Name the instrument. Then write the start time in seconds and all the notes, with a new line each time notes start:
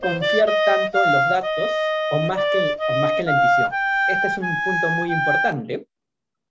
clarinet
0.01 C5
0.21 D5
0.45 D#5
0.93 F5
1.41 D#5
2.34 D5
2.78 D#5
3.25 F5
3.70 G5
4.40 G#5
5.08 G5